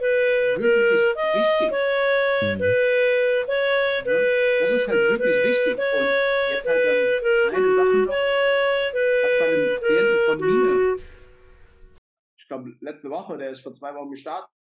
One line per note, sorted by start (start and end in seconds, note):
0.00 0.58 B4
0.59 1.15 A#4
1.15 1.70 D#5
1.70 2.57 C#5
2.59 3.45 B4
3.47 4.05 C#5
4.05 4.89 B4
4.89 5.17 A#4
5.19 5.76 B4
5.77 6.63 C#5
6.64 7.22 B4
7.22 7.51 A#4
7.51 8.07 F#4
8.07 8.93 C#5
8.93 9.79 B4
9.81 10.38 A#4
10.38 10.96 F#4